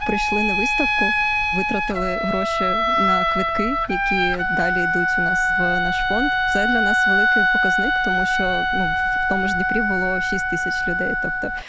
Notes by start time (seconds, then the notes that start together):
0.00 G#5
1.94 E5
3.88 G5
4.38 F#5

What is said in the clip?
прийшли на виставку, витратили гроші на квитки, які далі йдуть у нас в наш фонд. Це для нас великий показник, тому що ну в тому ж Дніпрі було 6 тисяч людей. Тобто,